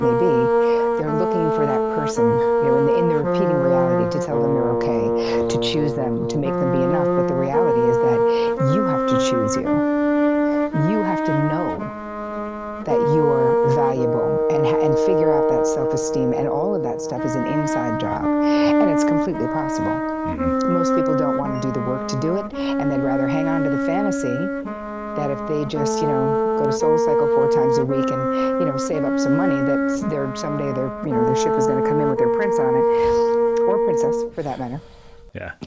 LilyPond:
\new Staff \with { instrumentName = "bassoon" } { \time 4/4 \tempo 4 = 56 ais4 a4 ais4 f4 | ais,2 f4 ais4 | c'4 d'4 dis'4 gis4 | ais4 dis2. |
dis'4 d'4 dis'4 c'4 | gis4 cis'2 gis4 | a4 ais4 c'4 cis'4 | gis4 a4 ais2 | }